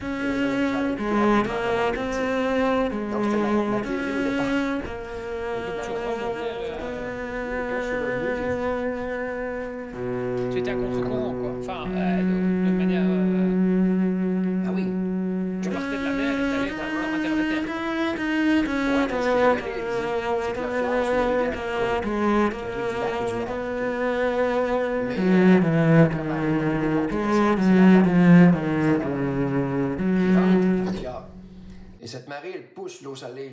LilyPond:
\new Staff \with { instrumentName = "cello" } { \time 4/4 \tempo 4 = 62 cis'4 gis8 ais8 c'4 gis4 | cis'4 ais2 b4~ | b2~ b16 b,4.~ b,16~ | b,16 fis2.~ fis8.~ |
fis16 cis'4 dis'4 e'8 dis'8 cis'8 b16~ | b16 ais4 b4 ais8 gis8 ais8.~ | ais16 b4.~ b16 fis8 e8 dis4 | gis8 fis8 f8 dis8 cis4 fis4 | }